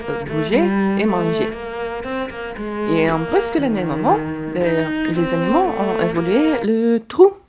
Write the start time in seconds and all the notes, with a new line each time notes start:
0.00 A#3
0.28 A3
0.51 G3
1.02 A3
1.52 A#3
2.03 C4
2.29 A#3
2.57 G#3
3.10 A#3
3.58 D#3
4.63 D#4
5.14 C4
5.64 A3
6.17 A#3